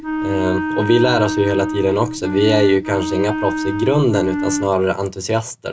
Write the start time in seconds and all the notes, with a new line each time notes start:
0.00 D#4
2.18 D4
2.81 D#4
4.06 D4